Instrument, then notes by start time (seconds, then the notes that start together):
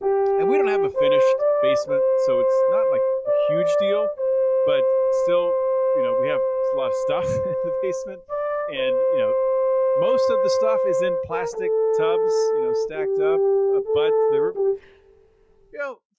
horn
0.01 G4
0.94 C5
1.38 D5
1.87 C5
3.25 D5
4.17 C5
8.28 D5
8.76 C5
11.30 A#4
11.53 A4
12.94 G4
13.85 A4
14.55 G4